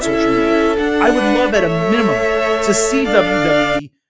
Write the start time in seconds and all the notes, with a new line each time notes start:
0.00 C#4 E4 A4 E5
0.76 D4 F#5
1.14 B4
1.52 A3 A4 C#5 E5
3.04 D4 D5 F5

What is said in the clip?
social media. I would love at a minimum to see WWE